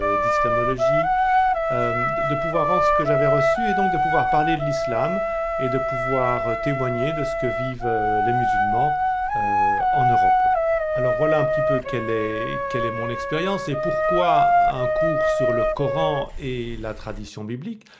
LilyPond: \new Staff \with { instrumentName = "flute" } { \time 4/4 \tempo 4 = 118 d''4. e''8 fis''4 e''4~ | e''4 d''4 e''4 fis''4~ | fis''4 e''2.~ | e''2.~ e''16 fis''8.~ |
fis''2~ fis''16 gis''4 fis''8.~ | fis''8. e''8 dis''2 cis''8.~ | cis''2. dis''4 | f''4 dis''2 cis''4 | }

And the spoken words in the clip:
d'islamologie, euh, de pouvoir rendre ce que j'avais reçu et donc de pouvoir parler de l'islam et de pouvoir témoigner de ce que vivent euh, les musulmans euh, en Europe. Alors voilà un petit peu quelle est, quelle est mon expérience et pourquoi un cours sur le Coran et la tradition biblique.